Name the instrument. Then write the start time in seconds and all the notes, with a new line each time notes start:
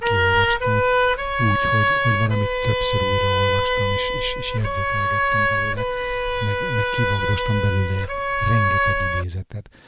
oboe
0.01 A#4
0.60 B4
1.17 C#5
2.29 B4
4.63 C#5
5.76 B4
8.08 C#5